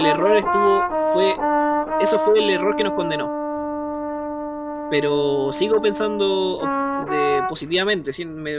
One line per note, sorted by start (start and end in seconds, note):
0.00 0.18 D4
0.18 0.42 D#4
0.45 0.90 F4
0.90 1.37 D#4
1.39 1.87 D4
1.87 2.34 D#4
2.34 6.59 D4
6.59 7.06 C#4
7.07 7.54 F#4